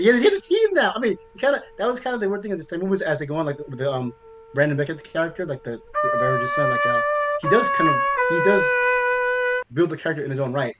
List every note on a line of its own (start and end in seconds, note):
0.00 5.93 A4
5.94 7.42 D5
7.43 8.16 C#5
8.16 9.63 B4